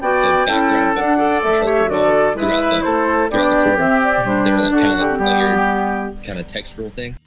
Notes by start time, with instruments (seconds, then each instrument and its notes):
0.00 bassoon B3, clarinet F#4, oboe D5, flute G5
0.47 bassoon C#4, clarinet E4, oboe A4
0.94 clarinet D4, bassoon D4, flute F#5
1.17 clarinet A4, oboe D5
1.42 bassoon A3, flute E5
1.64 clarinet G4, oboe C#5
1.86 bassoon D3, clarinet F#4, oboe A4, flute D5
2.34 bassoon G#3, clarinet E4, oboe B4, flute E5
2.81 bassoon A3, oboe A4, flute C5
3.30 bassoon B3, clarinet D4, oboe G4, flute D5
3.76 clarinet C4, bassoon C4, flute E5
4.03 flute D5
4.24 bassoon G3, clarinet D4, flute C5
4.49 flute B4
4.69 bassoon D4, oboe F#4, flute A4
4.98 bassoon D3, flute G4
5.09 clarinet C4
5.17 bassoon G3, clarinet B3, oboe G4